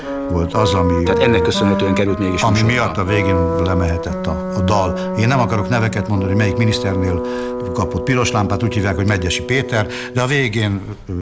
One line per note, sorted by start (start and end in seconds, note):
0.00 0.51 C#3
0.51 1.02 B3
1.04 1.52 A#3
1.52 2.03 G3
2.06 3.04 G#3
3.04 4.05 E3
4.07 6.11 F#3
6.12 10.18 B2